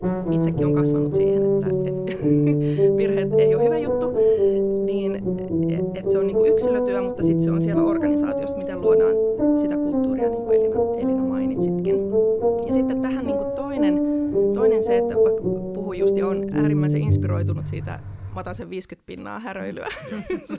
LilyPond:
\new Staff \with { instrumentName = "tuba" } { \time 4/4 \tempo 4 = 109 fis8 e8 d4 g4 fis4 | d4 g4 a8 ais8 b8 a8 | g4. fis8 e8 fis8 g8 a8 | b4 e4 e'8 d'8 cis'4 |
a4 d'4 c'8 ais8 a8 ais8 | c'4 f8 g8 a8 ais8 c'4 | cis'4 d'4 g8 a8 ais8 a8 | fis4 g4 d4 g,4 | }